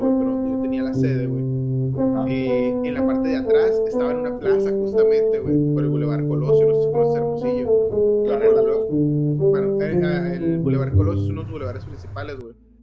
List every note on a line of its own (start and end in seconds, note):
0.00 0.94 C4
0.94 1.93 C3
1.97 2.46 C4
2.46 2.95 B3
2.96 3.45 C4
3.45 3.92 A3
3.92 4.42 B3
4.43 4.92 G3
4.92 5.42 A3
5.45 6.44 D3
6.46 6.93 A3
6.93 7.41 A#3
7.41 7.65 B3
7.65 7.90 A3
7.91 8.39 G#3
8.39 8.89 A3
8.89 9.39 D3
9.39 9.89 G3
9.91 10.39 F3
10.39 10.63 E3
10.63 10.87 C3
10.92 11.41 G2